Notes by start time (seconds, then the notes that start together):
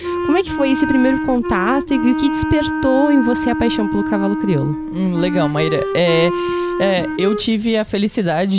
0.00 F4
0.44 D#4
1.40 F4
1.85 D#4
5.10 D4
5.53 G4
6.04 F4
6.96 D#4
7.17 G#4